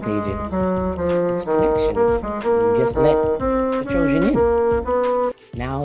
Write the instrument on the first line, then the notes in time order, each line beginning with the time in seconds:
bassoon
0.01 G#3
0.50 F#3
0.96 F3
1.45 D#3
1.94 A#3
2.22 G#3
2.42 A#3
2.93 D#3
3.38 C4
3.84 C#4
4.34 A#3
4.84 B3